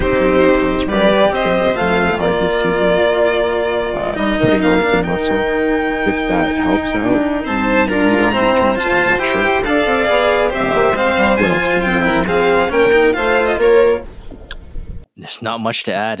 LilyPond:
<<
  \new Staff \with { instrumentName = "violin" } { \time 4/4 \tempo 4 = 137 c''2 d''4 dis''4 | f''4 d''2.~ | d''4. dis''4 f''4 g''8~ | g''1~ |
g''4 a''4 ais''2 | a''4 g''4 f''2 | e''4 f''4 gis''4 g''4 | f''4 g''4 f''8. dis''16 cis''4 | }
  \new Staff \with { instrumentName = "violin" } { \time 4/4 g'2 b'4 c''4~ | c''4 ais'2.~ | ais'1~ | ais'1~ |
ais'4 c''4 ais'4 c''4~ | c''2 d''2 | c''2.~ c''8 ais'8 | gis'4 ais'4 c''4 ais'4 | }
  \new Staff \with { instrumentName = "cello" } { \time 4/4 dis'2 g'2 | f'1~ | f'4. dis'4. d'8 dis'8~ | dis'1~ |
dis'2 f'4 c'4 | f'4 g'4 a'4 gis'4 | g'4 c'4 f'4. e'8 | c'4 cis'8 dis'8 f'2 | }
  \new Staff \with { instrumentName = "bassoon" } { \time 4/4 c'2 g4 c'4 | a4 ais2.~ | ais4 gis8 g8 dis8 ais4 dis8~ | dis2. dis'4 |
d'4 c'4 d'4 e'4 | f'4 e'4 d'8 c'8 b4 | c'8 ais8 gis8 g8 f4 c'4 | f4 ais4 a4 ais4 | }
>>